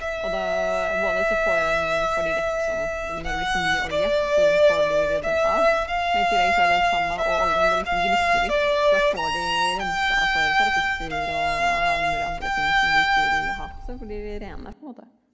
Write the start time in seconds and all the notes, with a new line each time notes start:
0.00 E5
3.23 F#5
3.90 D5
5.23 E5
5.87 F5
7.17 E5
7.85 F5
8.48 D5
9.16 A#5
9.79 G5
11.10 F5
12.40 G5